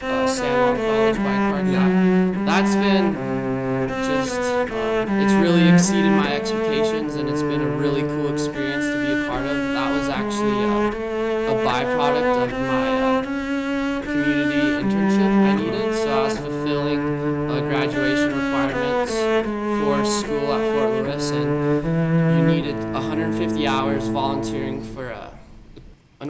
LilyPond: \new Staff \with { instrumentName = "cello" } { \time 4/4 \tempo 4 = 77 c'8 b8 a8 g8 fis4 g4 | c4 c'8 b8 a8 g8 f8 g8 | a4 d2 d'4 | cis'4 gis4 a4 b4 |
c'4 cis'4 d'4 g4 | a4 d2 d'8 cis'8 | b8 a8 gis4 a4 d4 | e4 a,2. | }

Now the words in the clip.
uh, San Juan College Bike Park. Yeah. That that's been just um, it's really exceeded my expectations, and it's been a really cool experience to be a part of. That was actually a, a byproduct of my uh, community internship I needed. So I was fulfilling uh, graduation requirements for school at Fort Lewis, and you needed 150 hours volunteering for a, an